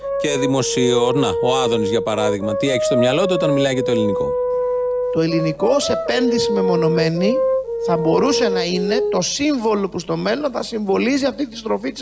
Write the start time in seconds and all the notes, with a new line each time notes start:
0.00 C#5
0.27 B4
0.55 A#4
2.11 B4
2.39 C#5
2.65 D#5
3.15 C#5
3.70 B4
5.27 C#5
5.58 D5
5.81 E5
6.06 A#4
7.13 C5
7.64 A#4
8.69 G#4